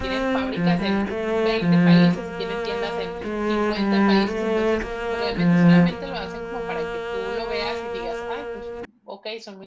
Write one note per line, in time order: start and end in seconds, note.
0.00 0.52 C4
0.56 0.78 F3
0.78 1.05 G3
1.10 1.61 A3
1.61 2.14 F3
2.14 3.21 A#3
3.24 3.75 G#3
3.75 4.27 G3
4.27 4.81 A3
4.82 5.35 A#3
5.37 5.89 F3
5.89 8.83 A#3